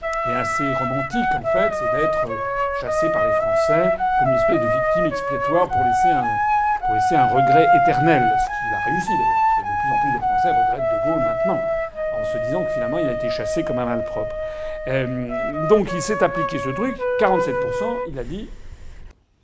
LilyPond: \new Staff \with { instrumentName = "flute" } { \time 4/4 \tempo 4 = 106 e''2 fis''8 e''8 dis''4 | cis''4 dis''4 e''4 fis''8 e''8 | dis''4 cis''4 fis''4 gis''4 | fis''4 f''4 fis''4 gis''4 |
a''4 gis''4 fis''4 e''4~ | e''4 dis''2.~ | dis''2. e''8 dis''8 | cis''2 b'2 | }